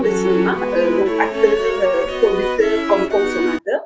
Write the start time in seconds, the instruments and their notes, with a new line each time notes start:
0.00 cello F#3, viola C#4, violin F#4 A4
0.54 cello G#3, viola B3, violin B4
0.81 violin E4
1.06 viola A3, cello A3, violin C#5
1.31 viola C#4, violin A4
1.55 cello A#3, viola F#4, violin C#5
1.83 viola G4
2.07 cello B3, viola F#4, violin D#5
2.35 violin B4
2.57 cello C#4, viola E4, violin A4 E5
2.86 violin G#4
3.09 viola B3, cello D#4, violin F#4 F#5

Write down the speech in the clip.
le cinéma, euh, donc acteurs, euh, producteurs comme consommateurs,